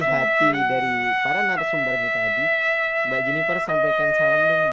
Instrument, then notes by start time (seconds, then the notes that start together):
trumpet
0.00 E5
0.53 F#5
1.57 E5
3.67 D#5